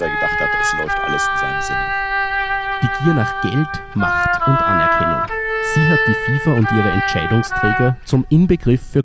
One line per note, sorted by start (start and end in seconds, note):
0.00 0.86 G#4
0.86 3.95 G4
3.98 4.39 F4
4.39 5.27 E4
5.29 6.61 A4
6.63 7.49 G4
7.49 7.93 F#4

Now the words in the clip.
er gedacht hat, es läuft alles in seinem Sinne. Die Gier nach Geld, Macht und Anerkennung. Sie hat die FIFA und ihre Entscheidungsträger zum Inbegriff für